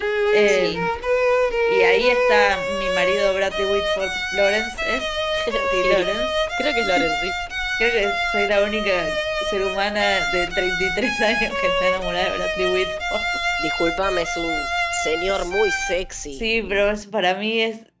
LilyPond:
\new Staff \with { instrumentName = "violin" } { \time 4/4 \tempo 4 = 120 gis'4. ais'8 b'4 ais'4 | b'4 cis''2 dis''4 | fis''4. e''8 dis''4 cis''4 | dis''4 f''2 fis''4 |
f''4 dis''2. | f''4 fis''4 gis''4 cis''4 | dis''2 f''2 | dis''8 f''2~ f''8 g''4 | }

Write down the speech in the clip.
Eh, y ahí está mi marido Bradley Whitford Lawrence, ¿es? Sí, sí, Lawrence. creo que es Lorenz, sí. Creo que soy la única ser humana de 33 años que está enamorada de Bradley Whitford. Discúlpame, es un señor muy sexy. Sí, pero es- para mí es.